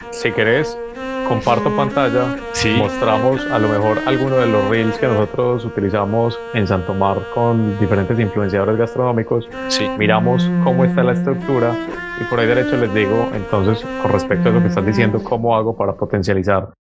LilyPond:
\new Staff \with { instrumentName = "cello" } { \time 4/4 \tempo 4 = 126 ais2 c'4 gis4 | cis'4 ais4 c'4 d'4 | dis'4 c'4 ais8 a8 ais4~ | ais1~ |
ais1 | c'4 f2. | e'4 f'4 d'4 c'4 | ais4 c'4 f4 g4 | }